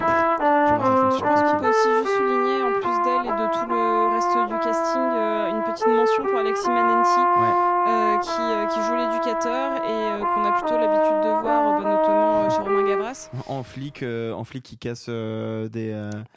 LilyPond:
\new Staff \with { instrumentName = "trombone" } { \time 4/4 \tempo 4 = 147 e'4 d'4 c'4 d'4 | a'4 g'2 f'4 | e'4 f'2 e'4~ | e'2~ e'16 a'4 g'8.~ |
g'16 f'2.~ f'8.~ | f'16 e'2.~ e'8.~ | e'4 f'4 dis'2 | d'4 dis'2 g'4 | }